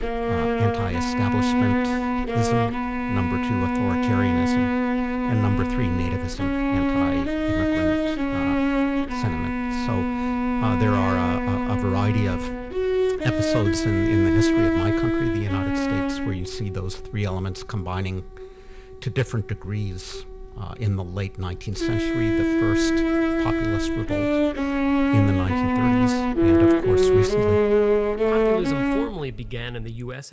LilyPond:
\new Staff \with { instrumentName = "viola" } { \time 4/4 \tempo 4 = 66 ais4 b4. ais8 b4~ | b2. cis'4 | dis'4 cis'4 b2~ | b2 fis'8 dis'8 e'4~ |
e'4 cis'4 fis'2~ | fis'1 | e'2~ e'8 d'8 cis'4 | b4 e8 fis8 gis4 a8 cis'8 | }